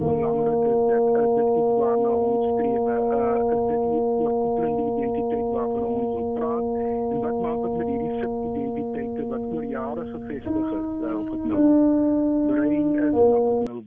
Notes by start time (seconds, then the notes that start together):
0.00 A#3
10.45 D#4
11.53 D4
13.12 A#3